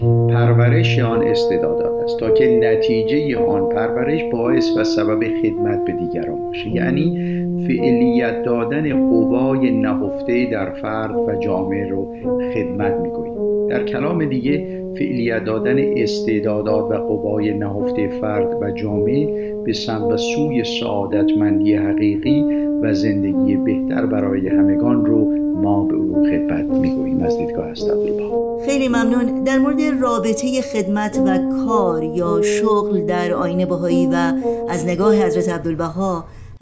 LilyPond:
\new Staff \with { instrumentName = "tuba" } { \time 4/4 \tempo 4 = 54 ais,4 ais4 a4 ais4 | e'4 f'4 f4 ais4 | c'4 cis'4 ais4 b8 ais8 | gis4 fis4 gis4 ais4 |
b8 ais8 gis4 ais4 dis'4 | d'4 c'4 d'4 dis'8 d'8 | c'8 ais8 gis8 ais8 c'4 cis'4 | c'8 ais8 gis4 cis'8 c'8 ais8 a8 | }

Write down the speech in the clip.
پرورش آن استعدادات است تا که نتیجه آن پرورش باعث و سبب خدمت به دیگران باشه. یعنی فعلیت دادن قوای نهفته در فرد و جامعه رو خدمت می‌گوییم در کلام دیگه فعلیت دادن استعدادات و قوای نهفته فرد و جامعه به سمت و سوی سعادتمندی حقیقی و زندگی بهتر برای همگان رو ما به او خدمت می‌گوییم از دیدگاه استعدالله خیلی ممنون. در مورد رابطه خدمت و کار یا شغل در آین بهایی و از نگاه حضرت عبدالبها